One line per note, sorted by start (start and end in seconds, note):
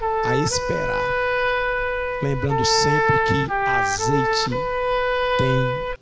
0.00 0.50 A4
0.50 2.49 B4
2.49 3.48 A4
3.48 3.98 G4
3.98 4.48 A4
4.50 5.96 B4